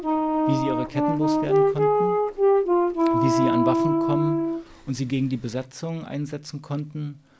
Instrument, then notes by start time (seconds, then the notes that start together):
saxophone
0.00 D#4
0.91 D4
1.17 D#4
1.46 G4
1.73 G#4
2.35 G4
2.63 F4
2.92 E4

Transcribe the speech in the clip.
Wie sie ihre Ketten loswerden konnten, wie sie an Waffen kommen und sie gegen die Besatzung einsetzen konnten